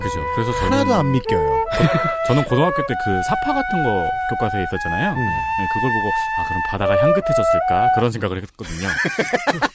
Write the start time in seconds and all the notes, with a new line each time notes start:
0.00 B4
1.25 A4
1.65 E5
2.48 C#5
2.87 F#5
4.72 G#5
5.14 A5
6.78 D5
7.21 E5
7.60 F#5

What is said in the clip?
그죠. 그래서 저는 하나도 안 믿겨요. 저는 고등학교 때 그 사파 같은 거 교과서에 있었잖아요. 음. 네, 그걸 보고 아 그럼 바다가 향긋해졌을까 그런 생각을 했거든요.